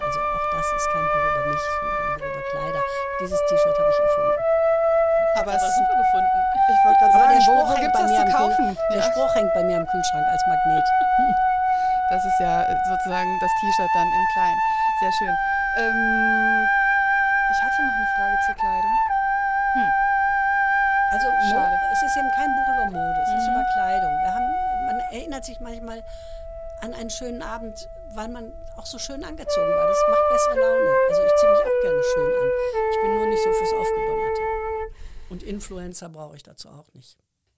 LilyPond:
\new Staff \with { instrumentName = "flute" } { \time 4/4 \tempo 4 = 55 d''2 cis''4 d''4 | e''4 fis''4 g''4 fis''4 | e''4 fis''2. | a''2 g''2~ |
g''4 a''8 g''2~ g''8~ | g''4 fis''2 e''4~ | e''2. d''4 | c''8 d''8 b'4 a'2 | }